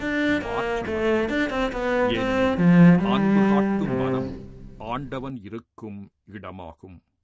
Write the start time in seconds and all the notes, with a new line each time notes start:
0.00 D4
0.41 A#3
0.86 A3
1.29 D4
1.50 C4
1.72 B3
2.15 C4
2.57 F3
2.99 G3
3.85 C3